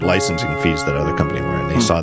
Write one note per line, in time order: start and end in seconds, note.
0.00 1.00 C#3
0.00 1.97 C#4
0.00 1.97 G#4
0.00 1.01 F5
1.01 1.97 F3
1.01 1.97 C#5